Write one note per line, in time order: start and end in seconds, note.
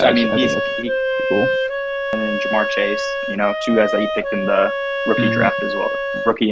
0.00 0.85 C#5
0.85 1.69 C5
1.69 3.38 C#5
3.39 4.22 D#5
4.22 6.33 C#5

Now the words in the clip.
I I mean, think he's he Cool. and then Ja'Marr Chase. You know, two guys that he picked in the rookie Mhm. draft as well, rookie